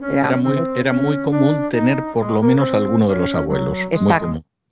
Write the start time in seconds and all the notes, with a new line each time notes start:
0.00 C#4
0.42 C4
0.85 C#4
1.30 D4
1.73 D#4
2.20 G#3
2.40 A#3
2.57 C4
3.07 C#4
3.48 F#3
3.92 G#3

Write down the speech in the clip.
Era, muy, era muy común tener por lo menos alguno de los abuelos. Exacto.